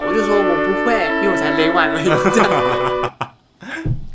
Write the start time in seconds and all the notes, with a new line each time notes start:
0.00 D4 F#4 A4 D5
1.03 C#4 E4 E5
2.05 B3 F#4 B4 D5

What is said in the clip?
我就说我不会，因为我才累完而已。这样。